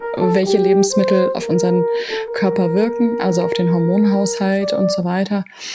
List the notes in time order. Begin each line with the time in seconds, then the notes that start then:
0.00 A#4
0.19 A4
0.45 G4
0.90 C5
1.38 A#4
2.09 A4
2.26 A#4
4.59 D5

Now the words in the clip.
welche Lebensmittel auf unseren Körper wirken, also auf den Hormonhaushalt und so weiter.